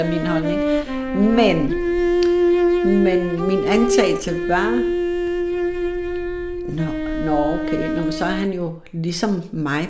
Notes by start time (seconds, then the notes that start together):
0.00 D#4
0.43 D4
0.85 C4
1.69 F4
3.37 G4
4.25 F4
6.77 D#4